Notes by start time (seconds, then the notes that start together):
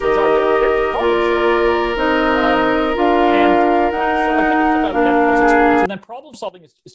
0.00 D#3 G4 A#4 D#5
0.97 A#3 F4 D5
1.95 C4 D#4 D#5
2.94 D4 F4 F5
3.90 D#4 F#5
3.97 D#4
4.91 A#3 D4 F5
5.41 G#4